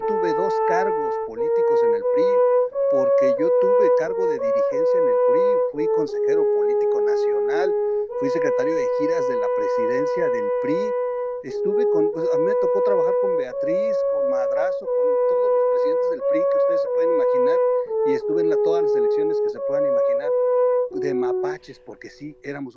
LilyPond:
\new Staff \with { instrumentName = "horn" } { \time 4/4 \tempo 4 = 89 a'2 ais'4 b'4 | cis''4 b'4 ais'8 cis''8 b'4~ | b'8 a'8 gis'2. | b'1~ |
b'4 gis'4 b'2 | cis''2 b'2 | cis''4 b'4. a'8 gis'4~ | gis'4 cis''4 b'4 fis'4 | }